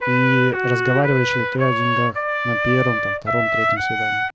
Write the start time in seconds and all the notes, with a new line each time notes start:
0.00 B4
0.52 F#4
1.03 B4
1.59 C#5
2.14 D5
3.26 E5
3.76 F#5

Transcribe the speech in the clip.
И разговариваешь ли ты о деньгах на первом, там, втором, третьем свидании?